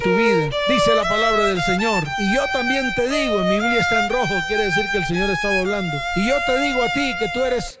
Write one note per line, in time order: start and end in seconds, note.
0.00 0.49 A#4
0.51 1.02 D5
1.02 1.53 E5
1.55 1.78 F5
1.78 2.04 A5
2.05 3.07 G5
3.10 3.60 D#5
3.60 4.09 F5
4.09 5.12 G5
5.14 5.64 G#5
5.64 7.69 F5